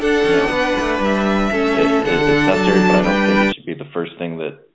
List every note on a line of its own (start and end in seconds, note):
0.00 1.52 D4
0.00 0.24 D4
0.00 0.49 A4
0.00 1.02 F#5
0.24 0.48 C#4
0.48 0.73 B3
0.48 1.50 B4
0.79 0.99 A3
0.99 1.49 G3
0.99 2.04 E5
1.51 2.02 A3
1.51 2.02 C#4
1.51 3.03 A4
2.04 2.54 D3
2.04 3.52 D4
2.04 2.51 F#5
2.51 3.04 F#3
2.51 3.02 A5
3.02 3.52 G3
3.02 3.52 B4
3.02 3.52 G5